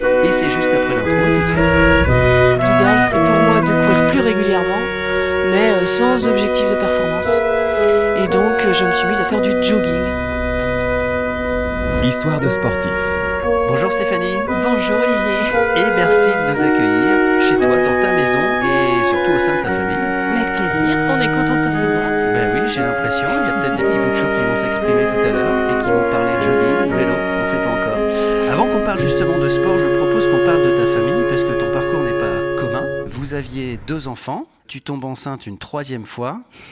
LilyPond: <<
  \new Staff \with { instrumentName = "clarinet" } { \time 4/4 \tempo 4 = 58 b'4. cis''8 dis''8 e''16 fis''16 e''8 dis''8 | cis''2 dis''4 e''4 | fis''4 dis''2. | cis''2 dis''4 f''4 |
fis''4 gis''2 fis''4~ | fis''2 f''4 dis''4~ | dis''4 cis''4 dis''2 | cis''1 | }
  \new Staff \with { instrumentName = "trumpet" } { \time 4/4 fis'4 gis'8 ais'8 b'8 cis''16 dis''16 cis''8 b'8 | ais'2 b'2 | cis''4 b'2. | ais'4 cis''4 b'2 |
ais'4 dis''4 cis''8 b'8 ais'4~ | ais'4 gis'2 ais'4 | gis'8 fis'8 f'4 ais'4 gis'4~ | gis'1 | }
  \new Staff \with { instrumentName = "viola" } { \time 4/4 dis'4 e'4 fis'8 b8 ais8 b8 | fis'2. gis'4 | fis'1~ | fis'2. gis'4 |
fis'2 f'4 cis'4 | dis'2 cis'2 | c'4 cis'2 c'4 | f'1 | }
  \new Staff \with { instrumentName = "tuba" } { \time 4/4 b4 e4 b,4 e4 | fis2 b4 ais8 gis8 | ais4 b2. | fis4 ais4 b4 ais8 gis8 |
dis'4 b4 cis'4 fis4 | dis4 gis4 cis'4 g4 | gis4 ais8 gis8 fis4 gis4 | cis1 | }
>>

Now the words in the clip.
Et c'est juste après l'intro, à tout de suite. L'idéal, c'est pour moi de courir plus régulièrement, mais euh, sans objectif de performance. Et donc, euh, je me suis mise à faire du jogging. Histoire de sportif. Bonjour Stéphanie. Bonjour Olivier. Et merci de nous accueillir chez toi, dans ta maison et surtout au sein de ta famille. Avec plaisir. On est content de te recevoir. Ben oui, j'ai l'impression. Il y a peut-être des petits bouts de chou qui vont s'exprimer tout à l'heure et qui vont parler jogging, vélo, on ne sait pas encore. Avant qu'on parle justement de sport, je propose qu'on parle de ta famille parce que ton parcours n'est pas commun. Vous aviez deux enfants, tu tombes enceinte une troisième fois.